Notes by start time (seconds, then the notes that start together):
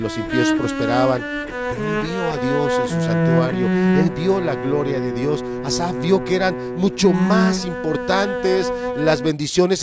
0.01 E4
0.29 D#4
0.57 C#4
1.18 D4
1.50 B3
1.76 G#3
2.05 A#3
2.34 B3
2.89 E3
3.51 F#3
4.07 B2
6.99 F#3
7.57 B3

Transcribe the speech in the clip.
los impíos prosperaban, pero él vio a Dios en su santuario, él vio la gloria de Dios. Asaf vio que eran mucho más importantes las bendiciones